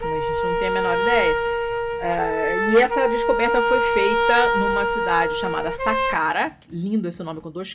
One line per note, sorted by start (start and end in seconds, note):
0.00 2.17 A#4
2.17 2.89 A4
2.89 5.78 A#4
5.78 6.14 C5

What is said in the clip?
A gente não tem a menor ideia. Uh, e essa descoberta foi feita numa cidade chamada Saqqara, lindo esse nome com dois